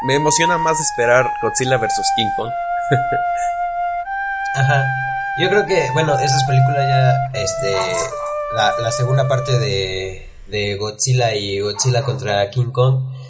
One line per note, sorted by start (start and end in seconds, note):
0.00 0.81 A#5
0.81 1.62 G#5
1.63 2.43 G5
2.43 4.04 F5
4.04 5.66 G5
5.66 6.07 A5
6.07 6.46 G5
6.46 7.28 F5
7.32 8.09 E5
8.09 9.71 D5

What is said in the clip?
Me emociona más esperar Godzilla vs. King Kong. Ajá. Yo creo que, bueno, esas películas ya, este, la, la segunda parte de, de Godzilla y Godzilla contra King Kong